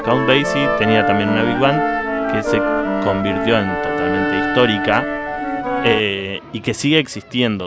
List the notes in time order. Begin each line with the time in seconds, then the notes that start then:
0.00 A3 E4 A4 C#5
0.41 F3 A3 D5
0.59 E3
0.81 D3 D4 F5
1.19 G3 A#4 E5
1.45 F5
1.53 A3 G5
1.61 A4 F5
2.01 C#4 E5
2.22 G4
2.42 A#3 D4 F4 D5
2.63 A3
2.82 G3 A#4 E5
3.22 A3 C#4 A4
3.60 D3 D4 F#5
4.82 D4
5.00 E5
5.23 F#5
5.41 C#4
5.61 B3 C#4 C#5
5.83 A#3